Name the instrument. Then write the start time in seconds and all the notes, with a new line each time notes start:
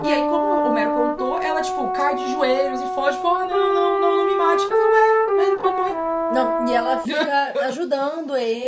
trombone
0.00 D4
1.17 F#4
3.51 G4
4.70 A4
5.27 G4
5.62 F#4
5.90 E4